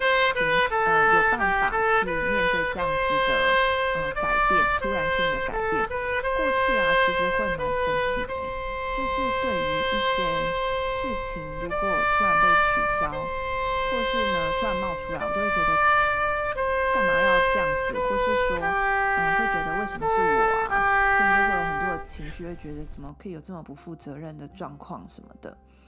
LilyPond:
\new Staff \with { instrumentName = "oboe" } { \time 4/4 \tempo 4 = 87 c''8 b'8 a'4 g'8 a'8 b'4 | c''2 d''4 c''4 | a'8 b'8 c''2 b'4 | c''1~ |
c''4 d''2 c''4~ | c''2 d''2 | c''2 b'4 g'4~ | g'4 a'4 g'2 | }